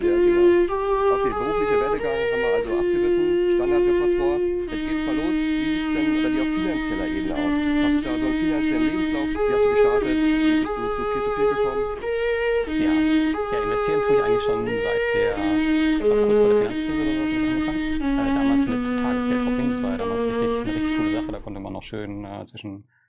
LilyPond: \new Staff \with { instrumentName = "viola" } { \time 4/4 \tempo 4 = 90 f'4 g'4 gis'4 ais'4 | f'2. dis'4~ | dis'2. d'4 | dis'2 gis'4 dis'4 |
gis'2 ais'4 dis'4 | gis'2 ais'4 dis'4 | gis4 dis'2 cis'4 | b2 ais4 dis'4 | }